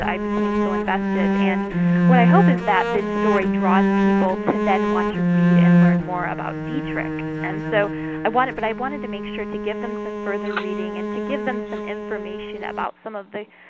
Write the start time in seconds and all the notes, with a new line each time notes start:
0.02 G#3
0.85 G3
1.73 F3
2.58 A#3
2.99 G#3
3.43 G3
4.29 G#3
5.13 F3
5.99 D#3
8.57 G#3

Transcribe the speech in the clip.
I became so invested and what I hope is that this story draws people to then want to read and learn more about Dietrich. And so I wanted, but I wanted to make sure to give them some further reading and to give them some information about some of the